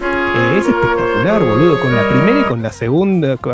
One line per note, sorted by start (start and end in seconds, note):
0.00 0.31 C#4
0.00 1.25 F4
0.00 0.65 G#4
0.00 1.90 C#5
0.34 0.63 C4
0.63 1.26 A#3
0.63 0.96 A#4
0.96 1.26 C5
1.25 1.89 F3
1.25 1.88 G#4
1.25 2.51 C#5
1.88 2.51 G3
1.88 2.51 A#4
1.88 2.51 D#5